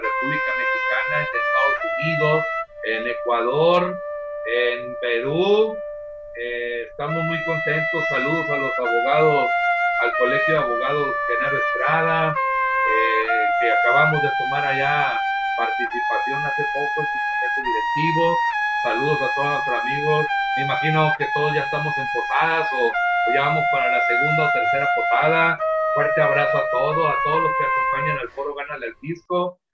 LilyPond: \new Staff \with { instrumentName = "trumpet" } { \time 4/4 \tempo 4 = 68 c''4. d''8 e''4 d''4~ | d''1 | e''2 f''4. dis''8 | d''2 c''4 f''4 |
g''2 gis''2 | ais''4 gis''2 g''4 | gis''2 f''2~ | f''4 dis''4. cis''8 c''4 | }